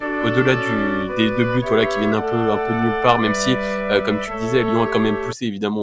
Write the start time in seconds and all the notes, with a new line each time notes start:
0.00 D4 F#4 A4 D5
0.54 C#4
1.07 B3 B4
1.60 G4 C#5 E5
2.15 A3 A4 D5 F#5
3.19 G3 B4 E5
4.26 A3 A4 C#5
4.80 G4